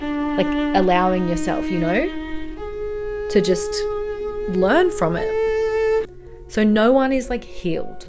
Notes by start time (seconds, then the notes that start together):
0.00 D4
0.88 D#4
2.57 G#4
5.17 A4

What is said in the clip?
like allowing yourself, you know, to just learn from it. So, no one is like healed.